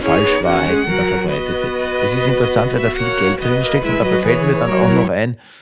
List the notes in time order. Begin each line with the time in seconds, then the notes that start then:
0.00 C#4 E4 G#4 C#5
0.22 B3 D#4
0.43 A#3 C#4 F#4 F#5
0.65 G#3 G#4
0.86 F#3 F#4 A#4
1.26 B3 B4 D#5
2.77 E5
2.94 A#3 C#5 F#5
3.37 B3 B4 D#5
3.61 A#3
3.82 G#3 E4 E5
4.01 F#3 F#4 D#5
4.23 E3 G#4 C#5
4.65 F#3 F#4 A#4
4.89 E4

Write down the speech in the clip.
Falschwahrheiten da verbreitet wird. Das ist interessant, weil da viel Geld drin steckt und dabei fällt mir dann auch noch ein,